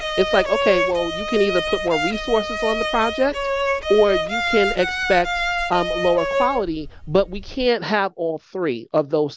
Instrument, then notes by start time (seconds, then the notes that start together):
violin
0.00 D#5
0.45 C#5
0.94 D#5
1.90 F5
2.11 D#5
3.33 C#5
3.82 D#5
4.28 F5
4.77 F#5
5.24 F5
5.71 D#5
6.17 C#5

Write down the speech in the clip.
It's like, okay, well, you can either put more resources on the project or you can expect um, lower quality, but we can't have all three of those